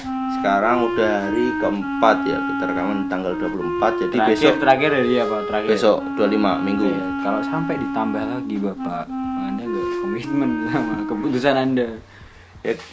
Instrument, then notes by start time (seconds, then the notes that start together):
clarinet
0.00 C4
0.60 F4
1.18 D#4
1.77 C#4
3.26 D#4
3.57 F4
4.16 D#4
4.74 G#4
5.95 C#4
8.75 C4
8.88 A#3
9.06 C4
9.62 F4
10.21 D#4